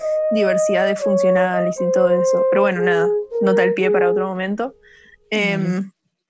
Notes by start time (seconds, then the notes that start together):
0.00 D#5
0.99 C#5
1.50 D#5
1.76 C5
2.75 G#4
3.31 A#4
3.80 G#4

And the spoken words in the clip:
diversidad de funcionales y todo eso. Pero bueno, nada, nota el pie para otro momento. Em,